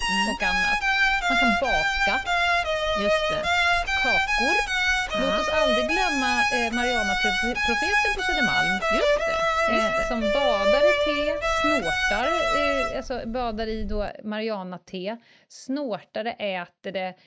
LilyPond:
\new Staff \with { instrumentName = "violin" } { \time 4/4 \tempo 4 = 147 ais''4 gis''4 g''4 f''4 | g''4. f''4 dis''4.~ | dis''8 f''4 g''4 gis''4 fis''8~ | fis''8 dis''2 gis''4.~ |
gis''8 fis''2 gis''4. | fis''4. e''8 d''8 e''4.~ | e''4 d''2. | e''4 fis''4 e''2 | }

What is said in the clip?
Mm. och annat. Man kan baka Just det. kakor. Ja. Låt oss aldrig glömma eh, Mariana-profeten på Södermalm. Just det. Just Eh, det. som badar i te, snortar, eh, alltså badar i då Mariana-te, snortar det, äter det,